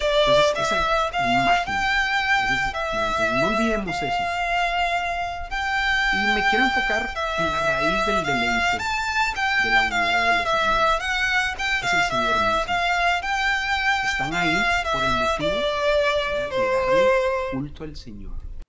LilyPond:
\new Staff \with { instrumentName = "violin" } { \time 4/4 \tempo 4 = 109 d''4 e''4 f''4 g''4~ | g''4 e''2 f''4~ | f''2 g''2~ | g''4 e''2 f''4 |
a''4 g''4 f''4 e''4 | fis''4 g''8 f''8 e''4 f''4 | g''2 f''4 e''4 | d''2 c''2 | }